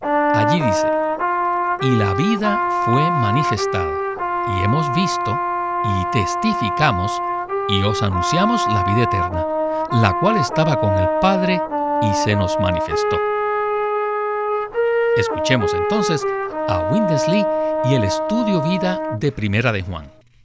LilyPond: \new Staff \with { instrumentName = "trombone" } { \time 4/4 \tempo 4 = 100 d'4 dis'4 f'4 g'4 | f'2 g'4 f'4~ | f'1~ | f'8 g'4 f'2 dis'8~ |
dis'8 f'4 dis'2 d'8~ | d'8 dis'4 gis'2~ gis'8~ | gis'8 ais'4 dis'8 gis'4 g'8 dis'8~ | dis'1 | }